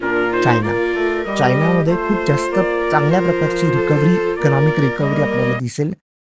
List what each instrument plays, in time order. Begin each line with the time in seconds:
0.00 bassoon A#2, viola D4 F4, trumpet A#4
0.32 viola D#4, trumpet C5
0.60 bassoon A#3, viola F4 A#4, trumpet D5
0.94 bassoon A3
1.24 bassoon G3, viola G4, trumpet D#5
1.85 bassoon A3, viola F4 C5, trumpet C5
2.50 bassoon A#3, trumpet D5
2.81 viola A#4
3.11 bassoon F3, trumpet C5
3.74 viola A4
4.36 bassoon A#3, viola A#4, trumpet D5
4.97 bassoon G3, viola A#3, trumpet D#5